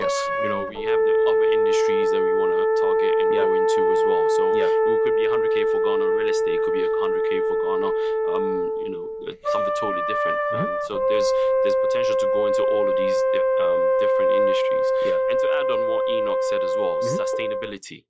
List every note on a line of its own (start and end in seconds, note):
0.00 0.73 C#5
0.74 9.43 A4
9.43 10.91 D5
10.92 17.77 C5